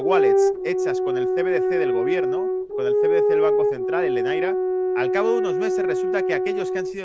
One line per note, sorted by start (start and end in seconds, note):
0.00 0.54 G4
0.54 2.68 F#4
2.69 3.75 G#4
3.75 6.96 F#4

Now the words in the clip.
wallets hechas con el CBDC del gobierno, con el CBDC del Banco Central, el Lenaira, al cabo de unos meses resulta que aquellos que han sido